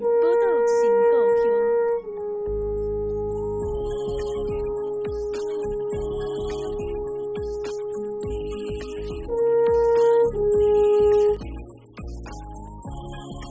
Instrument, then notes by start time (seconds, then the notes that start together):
horn
0.00 A#4
2.03 G#4
9.28 A#4
10.33 G#4